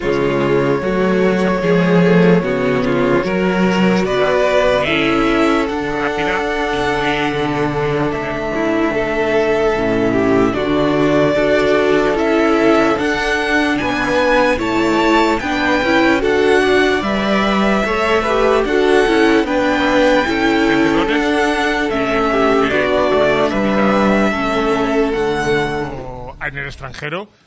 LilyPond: <<
  \new Staff \with { instrumentName = "violin" } { \time 4/4 \tempo 4 = 74 cis''1~ | cis''4 d''4 e''4 fis''4~ | fis''2 e''2~ | e''4 d''2 e''4 |
fis''4 gis''4 a''4 g''4 | fis''4 e''2 fis''4 | g''2 fis''4 e''4 | d''4 e''2 fis''4 | }
  \new Staff \with { instrumentName = "violin" } { \time 4/4 f'4 fis'4 gis'4 fis'8 f'8 | ais'4 b'4 a'2~ | a'2~ a'8 e'8 a'4~ | a'8 g'8 fis'4 a'2~ |
a'4 b'4 cis''4 b'4 | a'8 d''4. cis''8 b'8 a'4 | b'4 a'2~ a'8 g'8 | fis'4 b'4 a'2 | }
  \new Staff \with { instrumentName = "viola" } { \time 4/4 gis4 a4 gis8 a8 b4 | fis'2 e'4 d'4~ | d'1 | cis'4 d'4 fis'4 e'4 |
d'2 e'4 d'8 e'8 | fis'4 b'4 a'8 g'8 fis'8 e'8 | d'4 e'4 d'4 cis'4 | d'2 cis'4 a4 | }
  \new Staff \with { instrumentName = "cello" } { \time 4/4 cis4 fis4 f4 cis4 | fis4 b4 cis'4 d'4~ | d'4 d4 a2 | a,4 d4 d'4 cis'4 |
d'4 b4 a4 b8 cis'8 | d'4 g4 a4 d'8 cis'8 | b4 cis'4 d'4 a4 | b8 a8 g4 a4 d4 | }
>>